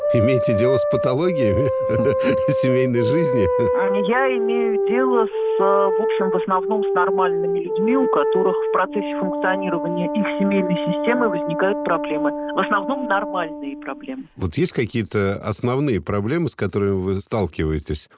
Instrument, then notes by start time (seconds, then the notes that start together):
horn
0.00 D5
1.20 C5
2.94 B4
4.14 G4
5.30 A4
6.50 G4
7.66 A4
8.83 D4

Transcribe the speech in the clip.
Имеете дело с патологиями семейной жизни? Я имею дело с, в общем, в основном с нормальными людьми, у которых в процессе функционирования их семейной системы возникают проблемы. В основном нормальные проблемы. Вот есть какие-то основные проблемы, с которыми вы сталкиваетесь?